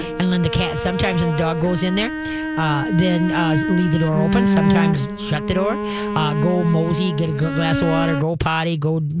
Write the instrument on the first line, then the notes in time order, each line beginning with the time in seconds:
cello
0.00 A#3
1.65 D#4
4.12 G3
4.96 G#3
7.42 C#4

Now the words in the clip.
And then the cat sometimes when the dog goes in there uh, then uh, leave the door open sometimes shut the door. Uh, go mosey get a glass of water go potty go